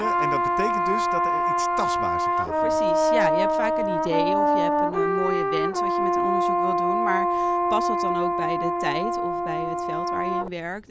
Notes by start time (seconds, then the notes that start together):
0.00 F4
2.48 D#4
4.09 D4
4.93 G4
5.73 F4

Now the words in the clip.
Ja. En dat betekent dus dat er iets tastbaars op tafel ligt. Precies, ja. Je hebt vaak een idee of je hebt een eh, mooie wens wat je met een onderzoek wil doen. Maar past dat dan ook bij de tijd of bij het veld waar je in werkt?